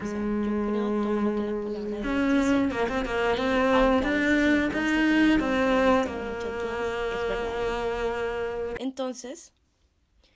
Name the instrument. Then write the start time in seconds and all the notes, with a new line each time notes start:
cello
0.01 G#3
2.03 C#4
2.71 A#3
2.88 C4
3.05 A#3
3.37 C4
4.03 D4
4.73 D#4
5.39 C4
6.06 A#3